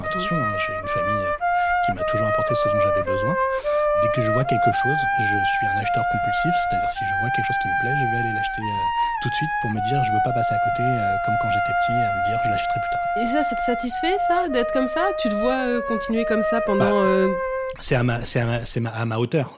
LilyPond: \new Staff \with { instrumentName = "flute" } { \time 4/4 \tempo 4 = 108 dis''4. d''4 f''4 dis''8~ | dis''8 d''4 c''4 d''4 dis''8 | f''8 g''2 f''4.~ | f''8 g''2. ais''8~ |
ais''8 gis''4 fis''4 f''4.~ | f''1~ | f''4 fis''8 f''8 dis''2 | cis''4 dis''4 c''2 | }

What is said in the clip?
Attention, hein, j'ai une famille euh, qui m'a toujours apporté ce dont j'avais besoin. Dès que je vois quelque chose, je suis un acheteur compulsif. C'est-à-dire si je vois quelque chose qui me plaît, je vais aller l'acheter euh, tout de suite pour me dire je veux pas passer à côté euh, comme quand j'étais petit à me dire je l'achèterai plus tard. Et ça, ça te satisfait, ça, d'être comme ça? Tu te vois euh, continuer comme ça pendant... Bah, euh, C'est à ma, c'est à ma, c'est ma- à ma hauteur.